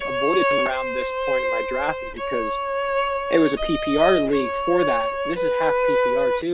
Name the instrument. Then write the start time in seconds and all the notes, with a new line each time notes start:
violin
0.00 C#5
0.71 C5
2.17 C#5
3.56 D#5
4.31 C#5
5.35 B4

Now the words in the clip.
avoided him around this point in my draft is because it was a PPR league for that. This is half PPR too.